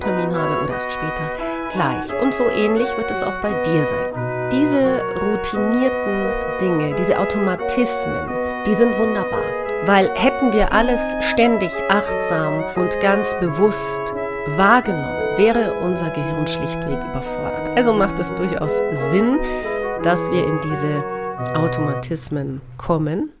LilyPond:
<<
  \new Staff \with { instrumentName = "trumpet" } { \time 4/4 \tempo 4 = 87 b'8 cis''8 dis''4 gis''4 e''4 | fis''4 dis''4 b'4 cis''4 | dis''2 e''4 fis''4 | dis''2 e''8 fis''4 gis''8~ |
gis''8 e''4 dis''8 e''16 fis''16 dis''4 cis''8~ | cis''8 e''4 fis''4 gis''4.~ | gis''8 fis''2~ fis''8 e''4 | dis''4 cis''2 dis''4 | }
  \new Staff \with { instrumentName = "horn" } { \time 4/4 fis'4 b'2 cis''4~ | cis''4 b'4 fis'4 ais'4 | b'2. cis''4 | b'2~ b'8 cis''4 dis''8~ |
dis''4 cis''4. c''4 gis'8~ | gis'4. b'2~ b'8~ | b'2~ b'8 ais'8 gis'4 | fis'8 b'4. ais'4 b'4 | }
  \new Staff \with { instrumentName = "trombone" } { \time 4/4 dis'8 e'8 fis'4 e'8 fis'8 gis'4 | fis'2 dis'4 fis'4~ | fis'2 gis'4 fis'4~ | fis'4. gis'4 fis'4 dis'8~ |
dis'8 e'8 gis'8 a'8 dis'8 gis'8 fis'8 e'8~ | e'4. dis'4 e'4.~ | e'4 dis'4 cis'4 b8 cis'8 | dis'8 e'16 fis'16 gis'4 fis'2 | }
  \new Staff \with { instrumentName = "tuba" } { \time 4/4 b2 e'8 dis'8 cis'8 b8 | ais8 fis8 b4 b,4 fis4 | b4 ais4 gis4 ais4 | b4. ais8 gis8 ais4 c'8~ |
c'8 cis'4 fis4 gis4 cis8~ | cis8 cis'4 b8 a8 gis8 fis8 e8~ | e8 b4 dis8 e8 fis8 gis8 ais8 | b8 gis8 e8 cis8 fis4 b,4 | }
>>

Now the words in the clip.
Termin habe oder erst später, gleich. Und so ähnlich wird es auch bei dir sein. Diese routinierten Dinge, diese Automatismen, die sind wunderbar. Weil hätten wir alles ständig achtsam und ganz bewusst wahrgenommen, wäre unser Gehirn schlichtweg überfordert. Also macht es durchaus Sinn, dass wir in diese Automatismen kommen.